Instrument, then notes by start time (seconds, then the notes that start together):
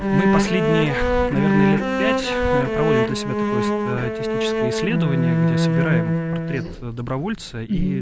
cello
0.00 G3
0.46 A3
0.87 B3
1.34 G3
1.79 C4
2.23 B3
2.65 A3
3.08 G#3
4.00 A3
4.88 E3